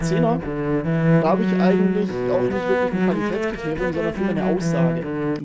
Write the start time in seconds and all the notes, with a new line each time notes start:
0.00 E3
0.44 D3
0.84 E3
1.25 F#3
2.10 B2
2.51 B3
2.91 F#3
3.12 G#3
3.33 A3
3.54 A#3
3.78 B3
3.93 A3
4.16 G3
4.36 F#3
4.60 E3
5.02 D3